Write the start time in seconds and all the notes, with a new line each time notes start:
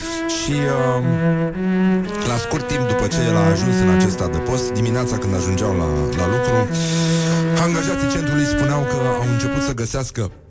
0.00 E4
0.53 B3
1.02 E3
1.53 F#3
2.05 G#3
2.29 A#3
2.58 B3
3.10 E3
3.58 F#3
4.10 B2
6.16 B3
6.68 E3
7.71 C#4
8.21 D4
8.72 B3
9.24 C#4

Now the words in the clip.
Și... Uh, la scurt timp după ce el a ajuns în acest adăpost, dimineața când ajungeau la, la lucru, angajații centrului spuneau că au început să găsească